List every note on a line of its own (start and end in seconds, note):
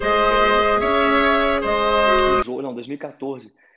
0.00 0.82 G#3
0.00 2.03 G#4
0.00 0.80 C5
0.00 0.79 D#5
0.79 1.63 C#4
0.79 1.61 C#5
0.79 1.60 E5
1.61 2.42 G#3
1.61 2.42 C5
1.61 2.42 D#5
2.06 2.42 F#4